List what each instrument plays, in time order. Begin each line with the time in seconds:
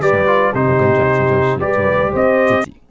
0.00 tuba G3, trombone G4, horn B4, trumpet D5
0.27 trombone F4
0.53 tuba C3, trombone D#4, horn G4, trumpet C5
1.59 tuba G3, trombone G4, horn B4, trumpet D5
2.10 tuba C4, horn C5, trumpet D#5